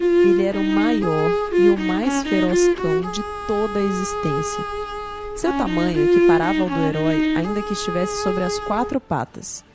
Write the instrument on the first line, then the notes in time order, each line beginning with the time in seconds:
viola
0.00 F4
0.52 D#4
1.01 G#4
1.51 F4
1.77 D#4
2.03 C#4
2.25 D#4
2.50 F4
2.77 F#4
3.03 G#4
5.44 C#4
5.67 D#4
5.95 F4
6.41 D#4
6.68 C#4
6.92 D#4
7.43 G#4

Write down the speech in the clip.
Ele era o maior e o mais feroz cão de toda a existência. Seu tamanho equiparava ao do herói, ainda que estivesse sobre as quatro patas.